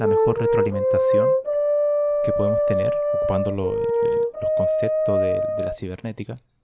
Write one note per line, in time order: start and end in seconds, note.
0.00 0.34 A4
0.34 0.70 A#4
0.71 1.44 C5
1.44 3.60 D5
3.60 4.32 A#4
4.34 5.78 D#5